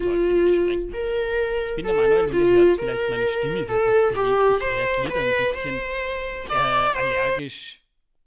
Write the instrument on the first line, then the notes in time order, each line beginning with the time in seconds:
viola
0.00 F4
0.93 A#4
1.84 A4
2.32 F4
2.78 A#4
3.68 A4
4.15 G4
4.60 C5
5.09 B4
5.54 C5
6.49 D5
6.94 C5